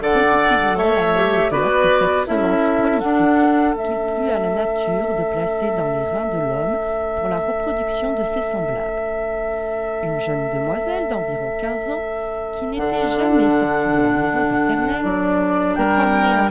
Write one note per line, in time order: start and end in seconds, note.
0.00 0.75 D3
0.00 1.13 A4
0.00 0.77 D5
0.00 0.77 F#5
0.76 1.51 A3
0.76 1.51 C#5
0.76 1.50 E5
1.15 1.51 G4
1.50 2.26 B3
1.50 2.26 F#4
1.50 2.26 B4
1.50 2.25 D5
2.26 3.02 C#4
2.26 3.01 E4
2.26 15.77 A4
2.26 2.99 E5
2.99 3.75 D4
2.99 3.74 D4
2.99 3.74 F#5
3.74 12.74 A3
3.74 12.75 C#4
3.74 12.75 E5
12.75 15.02 D3
12.75 16.50 D4
12.75 15.00 F#5
15.02 15.77 F#3
15.02 15.74 D5
15.74 16.50 G3
15.74 16.50 A#4
15.74 16.49 G5